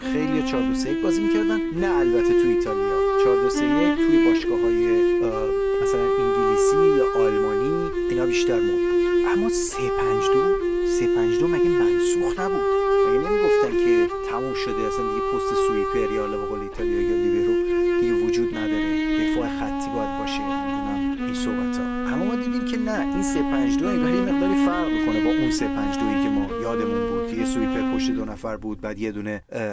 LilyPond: \new Staff \with { instrumentName = "viola" } { \time 4/4 \tempo 4 = 68 c'4 e'4 f'4 g'4 | d'8 e'8 f'4 g'2~ | g'4 f'2 g'4 | f'2 g'4 gis'8 f'8 |
g'2. f'4~ | f'4 dis'4 cis'2 | b2 cis'4 b8 cis'8 | dis'4 cis'4 ais4 c'4 | }